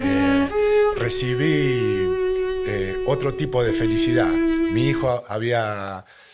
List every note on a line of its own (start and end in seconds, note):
0.00 0.48 C#4
0.50 0.95 G#4
0.95 3.62 F#4
3.66 5.06 E4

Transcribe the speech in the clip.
recibí otro tipo de felicidad. Mi hijo había